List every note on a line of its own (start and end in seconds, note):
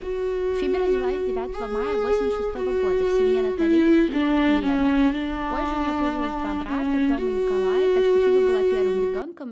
0.02 1.53 F#4
1.53 2.56 G#4
2.56 3.58 F#4
3.58 4.09 E4
4.13 4.62 D4
4.62 5.13 C#4
5.13 6.67 D4
6.67 7.17 C#4
7.17 9.22 F#4